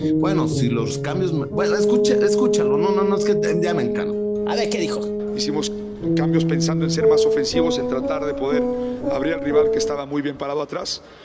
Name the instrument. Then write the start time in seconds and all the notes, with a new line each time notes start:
tuba
0.00 D#3
0.52 C#3
1.50 G#3
6.02 E3
6.98 A3
7.52 B3
8.00 C#4
8.50 B3
9.02 C#4
9.49 A3